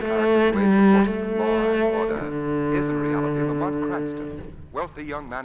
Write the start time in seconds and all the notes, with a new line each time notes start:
0.00 A3
0.53 G3
1.06 A3
2.19 D3